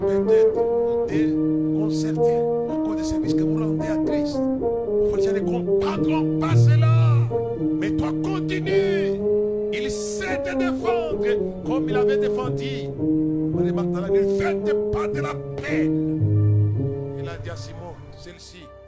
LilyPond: \new Staff \with { instrumentName = "tuba" } { \time 4/4 \tempo 4 = 111 g8 a8 ais4 dis2 | ais4 dis'4 dis4 dis'8 d'8 | c'8 ais8 gis8 g8 f8 g8 dis4 | ais,4. ais8 dis2 |
g4 gis2 cis'8 c'8 | ais8 gis8 fis8 dis8 gis4 cis4 | dis4 f4 g4 gis4 | cis4 dis4 gis,4 cis4 | }